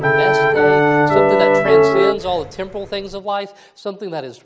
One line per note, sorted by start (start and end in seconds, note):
0.00 0.54 C#3
0.00 0.55 E4
0.00 1.10 A4
0.00 0.55 G5
0.54 1.09 D3
0.54 1.62 D4
0.54 1.09 F#5
1.09 1.64 G3
1.09 1.65 B4
1.09 2.18 E5
1.62 2.19 A3
1.62 2.17 C#4
1.62 1.91 A4
1.91 2.19 G4